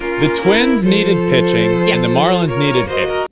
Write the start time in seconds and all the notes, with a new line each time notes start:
0.00 A#3 C#4 F4 A#4
0.42 E4
0.81 F3 F4 A4 C5
2.45 A#3 A#4 C#5
2.86 F#4 C5 D#5
3.08 A#4